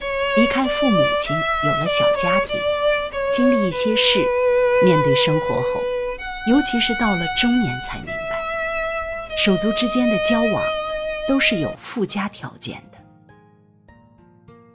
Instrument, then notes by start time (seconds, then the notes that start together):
violin
0.01 C#5
0.63 D5
1.25 E5
1.85 D5
2.15 C#5
2.48 D5
3.12 C#5
3.71 B4
6.18 F#5
8.06 E5
9.29 D#5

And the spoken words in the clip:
离开父母亲，有了小家庭，经历一些事，面对生活后，尤其是到了中年，才明白，手足之间的交往。都是有附加条件的。